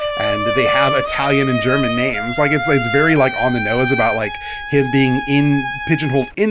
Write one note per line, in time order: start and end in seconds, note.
0.00 1.05 D5
1.05 2.11 D#5
2.13 3.14 F5
3.14 4.20 G5
4.20 6.31 G#5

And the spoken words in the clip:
And they have italian and german names. Like it's it's very like on the nose about like him being in pigeonholed in